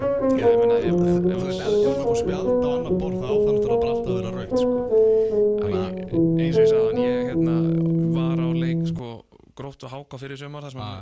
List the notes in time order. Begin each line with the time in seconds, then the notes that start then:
0.00 C#4
0.20 C4
0.42 A#3
0.84 F3
1.23 F#3
1.64 G#3
1.84 C#4
2.04 A#3
2.25 F#3
2.44 B3
2.88 F#3
3.27 G#3
3.67 A#3
4.06 F#3
4.51 B3
4.89 A3
5.30 G#3
5.70 F#3
6.13 E3
6.53 A3
6.93 B3
7.32 E3